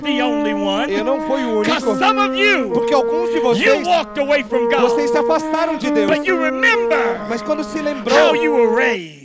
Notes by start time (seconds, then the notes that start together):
0.00 D4
0.90 D#4
1.79 C4
2.68 A#3
3.59 G#3
4.49 A#3
5.35 D#4
5.81 D4
6.25 C4
6.70 A#3
7.16 G#3
8.07 A#3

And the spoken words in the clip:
the only one. Eu não fui o único, some of you, porque alguns de you vocês, walked away from God. vocês se afastaram de Deus. But you remember Mas quando se how lembrou you were raised.